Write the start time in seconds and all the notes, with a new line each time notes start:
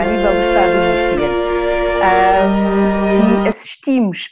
0.00 A3 F4 C5 F5
1.17 A#3 A#4 D5
2.36 G3 G4 D#5